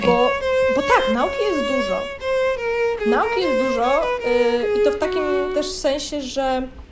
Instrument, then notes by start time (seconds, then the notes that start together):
violin
0.00 C#5
0.40 C5
0.78 C#5
0.96 C5
1.18 C#5
2.20 C5
2.57 A#4
2.99 G#4
3.22 A#4
3.40 C5
3.83 C#5
4.00 B4
4.19 A#4
4.60 G#4
5.00 F#4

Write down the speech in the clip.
Bo, bo tak, nauki jest dużo. Nauki jest dużo yy, i to w takim też sensie, że